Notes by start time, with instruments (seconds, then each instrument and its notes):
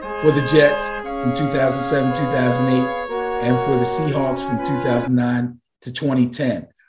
0.00 bassoon G#3, clarinet G#4, oboe C5, flute G#5
1.02 bassoon C#4, oboe C#5, flute F5
2.07 bassoon B3
3.07 bassoon A#3, clarinet F#4, flute F#5
4.10 bassoon C#4, flute G#5
4.57 clarinet F4, oboe B4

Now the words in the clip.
for the Jets from 2007 2008 and for the Seahawks from 2009 to 2010.